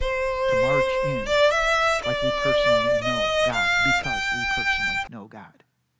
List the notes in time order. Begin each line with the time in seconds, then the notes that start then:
0.00 C5
1.26 D5
1.50 E5
2.03 D5
3.01 D#5
3.52 F5
4.03 G5